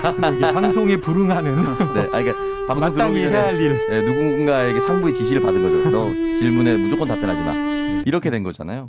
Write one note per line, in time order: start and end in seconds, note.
0.00 1.00 F#4
1.03 3.02 G4
3.02 4.52 A4
4.55 5.02 G4
5.02 6.02 F#4
6.03 7.03 E4
7.05 8.04 D4